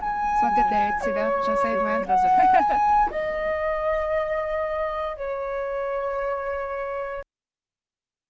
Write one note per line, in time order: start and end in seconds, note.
0.00 1.01 G#5
1.01 2.05 C#5
2.05 2.57 F#5
2.57 3.09 G#5
3.10 5.16 D#5
5.16 7.23 C#5